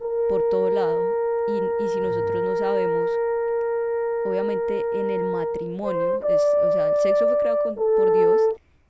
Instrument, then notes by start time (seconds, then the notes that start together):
horn
0.00 A#4
5.82 C5
6.22 D5
7.77 A4